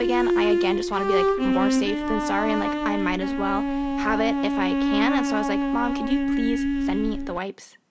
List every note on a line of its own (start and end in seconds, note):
0.00 0.92 F4
0.93 1.38 G4
1.38 1.84 C4
1.85 3.19 D4
3.19 7.35 C#4